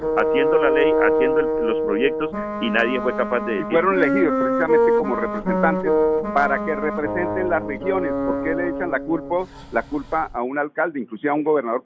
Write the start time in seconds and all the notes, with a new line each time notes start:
0.00 D#3
2.31 G#3
3.89 C#4
4.26 C4
4.66 A#3
5.02 G#3
5.45 F#3
5.83 D#3
6.22 G#3
7.01 G#2
7.79 C#3